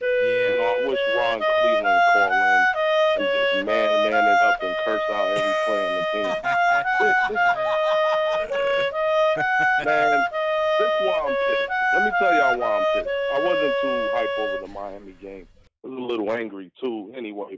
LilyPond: \new Staff \with { instrumentName = "clarinet" } { \time 4/4 \tempo 4 = 131 b'2 cis''4 dis''4 | f''4 fis''4 dis''4 cis''4 | dis''4 f''4 dis''2~ | dis''2 f''4 fis''4 |
f''8 dis''2 cis''4 dis''8~ | dis''8 fis''4 f''4 dis''4.~ | dis''8 cis''4 fis''4 f''4 dis''8~ | dis''8 cis''2.~ cis''8 | }